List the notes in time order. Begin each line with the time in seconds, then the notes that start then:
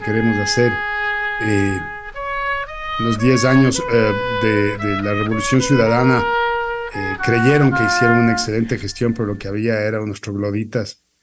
0.00 G#4
2.14 C#5
2.66 D#5
3.18 C#5
3.74 B4
4.78 E5
5.02 D#5
5.30 C#5
5.58 B4
5.84 A#4
6.93 G#4
7.18 F#4
7.70 F4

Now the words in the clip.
queremos hacer. Eh, en los 10 años eh, de, la Revolución Ciudadana eh, creyeron que hicieron una excelente gestión, pero lo que había eran unos trogloditas,